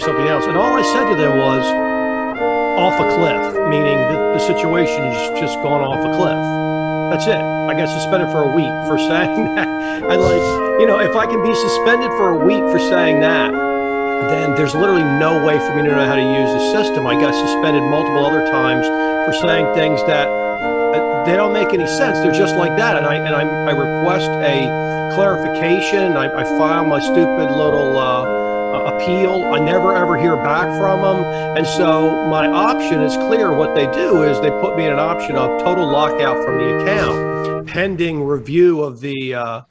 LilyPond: <<
  \new Staff \with { instrumentName = "trumpet" } { \time 4/4 \tempo 4 = 51 dis''2 f''4 dis''8 f''8~ | f''4 g''2.~ | g''8 f''8 dis''8 cis''4 dis''4 f''8~ | f''8 g''4 gis''2 g''8~ |
g''8 f''2 g''4.~ | g''1 | f''2 g''2~ | g''4 f''4. dis''4. | }
  \new Staff \with { instrumentName = "horn" } { \time 4/4 ais'4. a'8 ais'2~ | ais'1~ | ais'8 c''4 ais'4. gis'4~ | gis'8 ais'4 gis'4 ais'4.~ |
ais'8 c''4 ais'2~ ais'8~ | ais'2. c''4~ | c''4 ais'2. | c''2 ais'2 | }
  \new Staff \with { instrumentName = "trombone" } { \time 4/4 g'8 f'8 dis'4 d'4 dis'4~ | dis'8 d'8 dis'2.~ | dis'8 c'4 f'4 dis'4 cis'8~ | cis'4. dis'4 f'4 dis'8~ |
dis'4. d'4 dis'4.~ | dis'1~ | dis'4 d'4 dis'2~ | dis'2 d'4 g'4 | }
  \new Staff \with { instrumentName = "tuba" } { \time 4/4 dis'8 d'8 c'4 ais8 gis8 g8 gis8 | ais4 dis2~ dis8 dis'8~ | dis'8 a4 ais4 c'4 cis'8~ | cis'8 ais4 c'4 d'4 dis'8~ |
dis'8 gis4 ais4 dis4.~ | dis4. dis'4 d'8 c'8 ais8 | gis4 ais4 dis4 dis'8 d'8 | c'8 ais8 gis4 ais4 dis4 | }
>>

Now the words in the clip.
something else. And all I said to them was off a cliff, meaning that the situation has just gone off a cliff. That's it. I got suspended for a week for saying that. I like, you know, if I can be suspended for a week for saying that, then there's literally no way for me to know how to use the system. I got suspended multiple other times for saying things that uh, they don't make any sense. They're just like that. And I and I I request a clarification. I, I file my stupid little uh, uh, appeal. I never ever hear back from them. And so my option is clear. What they do is they put me in an option of total lockout from the account pending review of the